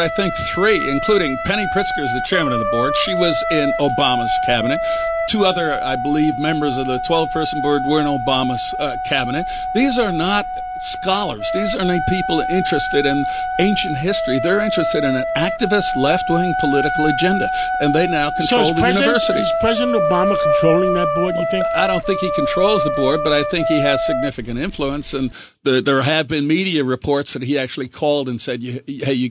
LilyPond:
\new Staff \with { instrumentName = "flute" } { \time 4/4 \tempo 4 = 79 e''2 fis''4 d''4 | e''4 fis''4 e''4 fis''4~ | fis''1~ | fis''2. e''8 fis''8~ |
fis''2~ fis''8 e''4.~ | e''8 fis''2.~ fis''8~ | fis''4 e''4 d''2 | e''4 d''2 e''4 | }